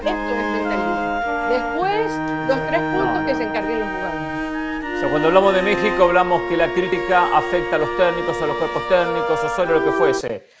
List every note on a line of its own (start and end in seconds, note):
0.00 1.21 G#3
0.00 1.20 D#4
0.00 1.21 C5
0.00 0.63 G#5
0.63 1.80 F5
1.21 1.81 A#3
1.21 1.81 D4
1.21 5.41 A#4
1.80 3.61 D#3
1.80 4.82 D#4
1.80 4.50 G5
3.61 4.81 D#4
4.52 4.81 G#5
4.81 5.41 D4
4.81 9.02 F4
4.81 5.41 A#5
5.41 6.02 C4
5.41 6.01 D#5
5.41 6.01 A5
6.01 10.21 A#3
6.01 7.81 C#5
6.01 9.01 A#5
7.81 9.61 D5
9.01 9.61 A#4
9.01 9.60 F5
9.60 10.21 E4
9.60 10.21 G4
9.60 10.20 G5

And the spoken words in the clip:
Esto es mentalidad. Después, los tres puntos que se encarguen los jugadores. O sea, cuando hablamos de México, hablamos que la crítica afecta a los técnicos, a los cuerpos técnicos, o solo lo que fuese.